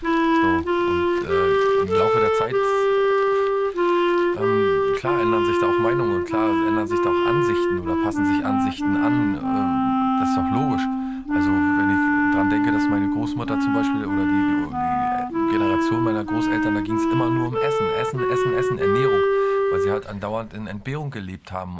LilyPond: \new Staff \with { instrumentName = "clarinet" } { \time 4/4 \tempo 4 = 96 e'4 f'4 g'4 a'4 | g'2 f'4 g'4 | f'2 e'4 f'4~ | f'8 e'8 d'8 c'8 d'4 c'4~ |
c'2 d'2~ | d'4. cis'4 d'4 b8~ | b8 e'4. dis'4 e'4 | a'4 fis'4 g'2 | }